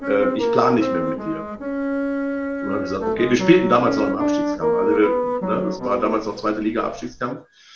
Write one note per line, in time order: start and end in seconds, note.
0.00 0.18 C#4
0.18 0.38 C4
0.38 0.78 A#3
0.79 1.17 C4
1.17 1.57 G#3
1.59 2.99 C#4
3.00 3.16 A3
3.16 3.36 G#3
3.38 3.78 F#3
3.80 4.17 C#4
4.17 4.57 D4
4.60 5.00 A#3
5.00 5.40 B3
5.40 5.77 F#3
5.77 6.17 B2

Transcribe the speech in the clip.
Äh, ich plane nicht mehr mit dir. Und habe gesagt, okay, wir spielten damals noch im Abstiegskampf. Also wir, ne, das war damals noch zweite Liga Abstiegskampf.